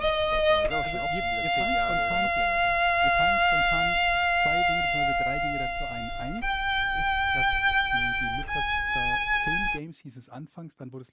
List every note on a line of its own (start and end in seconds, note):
0.00 0.67 D#5
0.70 6.41 F5
6.41 8.43 G5
8.47 9.78 G#5